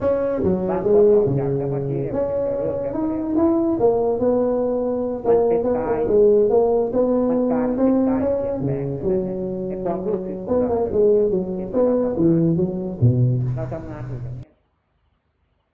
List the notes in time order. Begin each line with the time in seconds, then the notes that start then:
0.00 C#4
0.43 F#3
0.83 G#3
1.25 C#3
2.12 C#4
2.93 D#4
3.36 E4
3.79 A#3
4.19 B3
5.24 A#3
5.63 B3
5.86 A#3
6.07 G#3
6.49 A#3
6.92 B3
7.77 C4
8.20 C#4
8.60 C#3
9.03 F#3
10.48 B3
10.69 A#3
10.92 G#3
11.30 F#3
11.73 B3
12.16 E3
12.56 F#3
13.00 B2